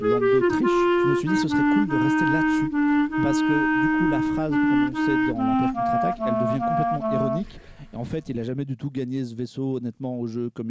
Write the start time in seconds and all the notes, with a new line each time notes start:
0.00 G#4
0.19 G4
0.40 F4
0.49 D#4
0.61 F4
1.23 D#4
1.47 D4
1.86 D#4
2.69 D4
3.08 D#4
4.48 D4
4.91 D#4
5.34 C4
5.73 A#3
6.17 A3
6.57 A#3
6.98 A3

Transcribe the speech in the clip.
Lando triche, je me suis dit ce serait cool de rester là-dessus. Mm. Parce que du coup, la phrase prononcée dans l'Empire contre-attaque, elle devient complètement ironique. Et en fait, il a jamais du tout gagné ce vaisseau honnêtement au jeu comme